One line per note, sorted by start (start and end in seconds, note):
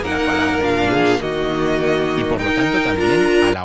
0.00 0.59 A#3
0.00 0.61 D#4
0.00 0.90 A#4
0.00 0.63 F#5
0.61 1.21 A#2
0.61 1.19 D4
0.61 1.20 F5
0.90 1.19 G#4
1.20 2.36 D#3
1.20 2.38 A#3
1.20 2.38 F#4
1.20 2.37 D#5
2.36 2.95 D#4
2.36 2.96 D#4
2.36 3.54 A#4
2.36 2.96 G5
2.96 3.54 D4
2.96 3.54 F4
2.96 3.54 A#5